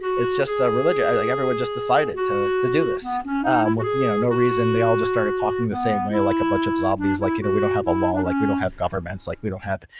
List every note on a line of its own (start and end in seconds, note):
0.00 0.43 F#4
0.44 2.14 G#4
2.14 2.99 F#4
3.01 3.22 B3
3.24 3.43 C#4
3.43 3.63 D#4
3.63 3.74 E4
3.77 3.83 F#4
3.77 4.25 G#4
4.28 5.67 F#4
5.68 6.10 B3
6.10 6.95 E4
6.96 7.17 D4
7.18 7.40 E4
7.40 7.83 F#4
7.83 8.13 E4
8.13 8.22 D4
8.22 8.65 C#4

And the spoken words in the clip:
It's just a religion; like everyone just decided to to do this um, with you know no reason. They all just started talking the same way, like a bunch of zombies. Like, you know, we don't have a law, like we don't have governments, like we don't have